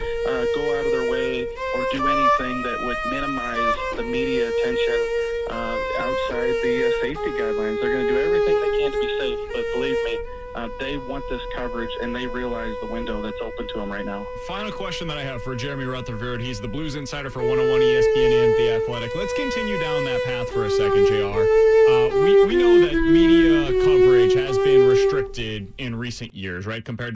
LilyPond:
\new Staff \with { instrumentName = "viola" } { \time 4/4 \tempo 4 = 76 ais'2 c''8 d''8 dis''4~ | dis''8 d''16 c''16 ais'2 c''4 | ais'4 gis'2. | ais'4 b'2.~ |
b'1~ | b'2 a'2 | b'2 g'4 a'4 | g'8 f'8 e'4 fis'4 g'4 | }